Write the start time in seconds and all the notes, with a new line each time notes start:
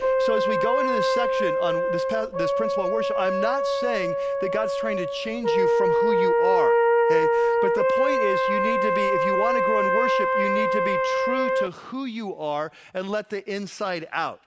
0.00 C5
2.32 C#5
5.43 A#4
7.76 C5